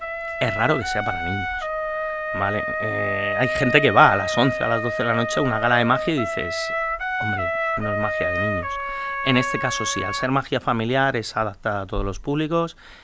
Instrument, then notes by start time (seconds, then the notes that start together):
trumpet
0.00 E5
0.81 F#5
1.61 D#5
6.16 E5
6.99 F#5
7.37 E5
7.80 D#5
8.62 C#5